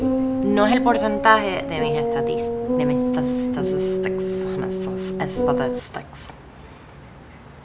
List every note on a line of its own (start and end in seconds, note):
0.00 0.87 C4
0.87 1.76 C#4
1.77 2.67 A#3
2.67 3.56 B3
3.56 5.35 F#3
5.36 5.80 B3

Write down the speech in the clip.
no es el porcentaje de mis estadísticas, de mis statistics, statistics.